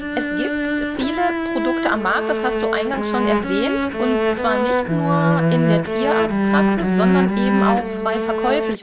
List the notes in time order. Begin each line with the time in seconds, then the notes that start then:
0.00 D4
1.02 E4
1.94 A3
2.96 G#3
3.43 C#4
3.92 A3
4.36 B3
4.87 E3
5.85 A3
6.29 G3
6.80 F#3
7.28 G3
7.79 A3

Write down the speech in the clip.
Es gibt viele Produkte am Markt, das hast du eingangs schon erwähnt, und zwar nicht nur in der Tierarztpraxis, sondern eben auch frei verkäuflich.